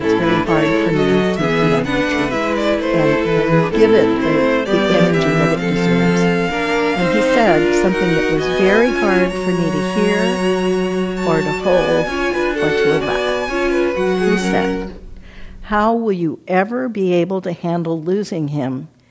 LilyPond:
<<
  \new Staff \with { instrumentName = "violin" } { \time 4/4 \tempo 4 = 129 a'8 b'8 cis''4 dis''4 e''4 | fis''4 e''8 d''8 c''4 b'4 | a'4 c''4 d''4 e''4 | f''1~ |
f''4 fis''4 gis''2 | ais''1 | a''4 gis''2 fis''4 | gis''2 fis''2 | }
  \new Staff \with { instrumentName = "violin" } { \time 4/4 e'4 a'2 gis'4 | b'2~ b'8 a'4 gis'8 | e'2 g'2 | a'2 ais'4 c''4 |
ais'2 dis''4 cis''4~ | cis''1~ | cis''4 d''4 cis''8 b'8 a'4 | d''4 cis''8 b'4 gis'8 ais'4 | }
  \new Staff \with { instrumentName = "viola" } { \time 4/4 cis'8 d'8 e'4 fis'4 b4 | d'4 e'2~ e'8. d'16 | c'2 b4 c'4~ | c'2 d'4 dis'4 |
f'4 fis'2 f'4 | fis'1~ | fis'2 f'4 fis'4~ | fis'4 f'4 fis'4 cis'4 | }
  \new Staff \with { instrumentName = "cello" } { \time 4/4 a,4 a8 gis8 fis4 e4 | b8 a8 gis4 a4 e4 | a,4 a4 g8 f8 e4 | f2 ais4 c'4 |
d'4 dis'4 b4 cis'4 | fis1~ | fis4 b4 cis'8 d'4 cis'8 | b4 cis'4 fis2 | }
>>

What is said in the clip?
It's very hard for me to be on retreat and, and give it the, the energy that it deserves. And he said something that was very hard for me to hear or to hold or to allow. He said, How will you ever be able to handle losing him